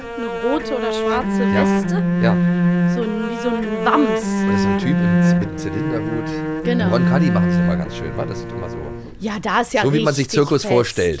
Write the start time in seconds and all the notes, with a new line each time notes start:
0.00 A#3
0.61 A3
1.23 G3
1.83 F3
3.02 A#3
3.64 A3
4.22 G3
4.81 F3
5.43 D#3
6.63 F3
7.84 A#2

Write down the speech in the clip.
Eine rote oder schwarze Ja. Weste? Ja. So ein, wie so ein Wams. Oder so ein Typ im, mit einem Zylinderhut. Genau. Im Ron Cuddy machen sie immer ganz schön, wa? Das sieht immer so. Ja, da ist ja So wie man sich Zirkus vorstellt.